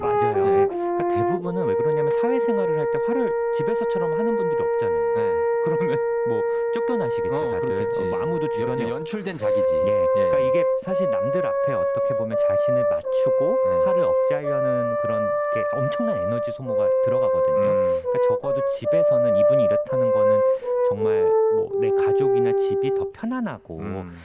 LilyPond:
\new Staff \with { instrumentName = "horn" } { \time 4/4 \tempo 4 = 83 gis'8 g'8 f'4 ais'2~ | ais'1~ | ais'1~ | ais'4 c''2 cis''4~ |
cis''4 d''4 c''2 | d''2. c''4~ | c''4 b'8 cis''8 d''4. c''8~ | c''8 b'8 a'4 g'2 | }